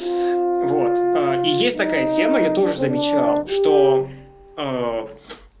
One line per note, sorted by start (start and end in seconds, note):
0.00 1.74 F4
1.74 2.60 D#4
2.60 2.75 D4
2.77 2.88 C4
2.88 3.46 D4
3.47 4.06 G4